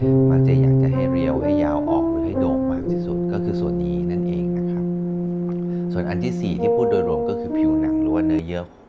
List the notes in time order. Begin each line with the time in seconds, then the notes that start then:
0.00 C3
0.91 C4
1.41 D4
1.86 E4
2.34 C4
2.85 F3
6.58 A#3
7.49 D#4